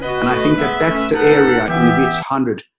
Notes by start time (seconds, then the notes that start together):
0.00 B3 F#4 B4 D#5
0.28 A3
0.55 G#3 B3 E5
0.85 A3 C#4
1.10 B3 D#4 A4 F#5
1.66 E3 B3 G4 E5